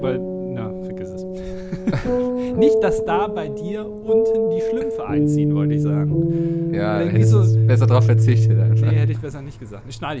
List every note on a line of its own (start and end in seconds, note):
0.00 2.03 F#3
2.05 2.55 B3
2.55 3.06 A3
3.06 4.05 G#3
4.05 5.07 A3
5.08 6.10 D3
6.10 7.12 E3
7.12 9.15 A2